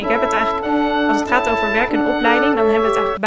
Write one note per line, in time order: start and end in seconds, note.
0.00 0.63 C#4
0.00 0.63 E4
0.00 2.23 A4
0.00 0.62 E5
0.62 1.27 D4
0.62 1.26 D4
0.62 1.26 F#5
1.26 1.89 C#4
1.26 1.90 E4
1.26 1.90 A5
1.89 2.53 D4
1.89 2.22 D4
1.89 2.56 F#5
2.22 2.83 A4
2.22 2.53 D5
2.53 3.17 A3
2.53 3.17 C#5
2.53 3.17 E5
2.83 3.14 G4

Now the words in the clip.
Ik heb het eigenlijk, als het gaat over werk en opleiding, dan hebben we het eigenlijk